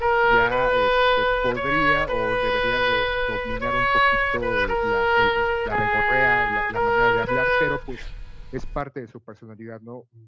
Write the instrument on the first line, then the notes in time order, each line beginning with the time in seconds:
oboe
0.00 A#4
0.50 B4
1.55 C#5
2.08 B4
3.60 C#5
4.41 B4
4.68 A#4
5.70 G#4
6.74 A#4
7.27 B4